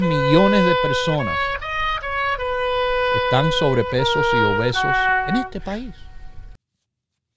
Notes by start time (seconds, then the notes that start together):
0.00 B4
1.18 C#5
1.61 D#5
2.02 C#5
2.38 B4
3.98 A#4
4.73 F#4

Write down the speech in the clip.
millones de personas están sobrepesos y obesos en este país.